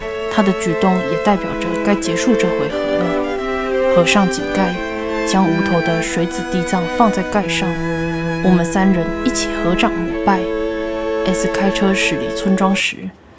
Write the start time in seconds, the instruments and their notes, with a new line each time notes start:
0.00 cello A3, viola A4, violin C#5 E5
0.67 violin C5
1.34 cello G#3, viola E4, violin B4
2.03 cello A3, violin A4 C5
2.69 cello B3, viola D4, violin G4 D5
3.02 violin E5
3.23 violin F5
3.36 cello C4, viola C4, violin E5
3.71 violin C5
4.04 violin G5
4.36 cello B3, viola D4
4.71 cello A3, viola E4, violin C5
5.09 violin A5
5.38 cello G3, violin B4 G5
5.74 cello A3
6.06 cello B3, violin F#5
6.75 viola D#4
7.40 cello E3, viola E4, violin G#5
8.75 cello G#3, violin E5
10.07 cello A3, violin A4 C#5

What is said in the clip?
他的举动也代表着该结束这回合了。合上井盖，将无头的水子地藏放在盖上。我们三人一起合掌膜拜。S 开车驶离村庄时，